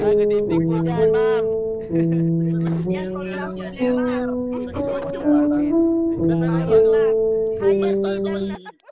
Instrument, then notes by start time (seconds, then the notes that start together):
tuba
0.00 G#3
0.48 E3
0.95 A3
1.89 E3
2.84 F#3
3.79 B3
4.75 C#4
5.23 D4
5.70 E4
6.17 E3
6.68 A3
7.60 G3